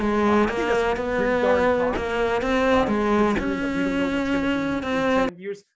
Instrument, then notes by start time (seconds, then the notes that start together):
cello
0.00 G#3
0.48 A#3
0.96 B3
1.96 A#3
2.41 C4
2.87 G#3
3.38 C#4
4.82 C4